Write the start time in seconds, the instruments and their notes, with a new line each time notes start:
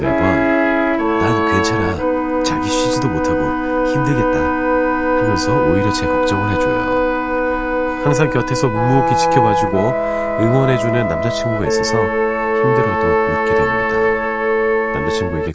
0.00 bassoon C#4, clarinet E4, oboe G#4, flute E5
0.98 bassoon A3, oboe C#5, flute F#5
1.94 bassoon B3, clarinet D#4, oboe B4
8.70 bassoon E3, clarinet E4, flute G#5
9.71 bassoon G#3, flute E5
11.61 bassoon A3, oboe A4, flute C#5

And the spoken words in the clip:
매번 난 괜찮아. 자기 쉬지도 못하고 힘들겠다. 하면서 오히려 제 걱정을 해줘요. 항상 곁에서 묵묵히 지켜봐주고 응원해주는 남자친구가 있어서 힘들어도 웃게 됩니다. 남자친구에게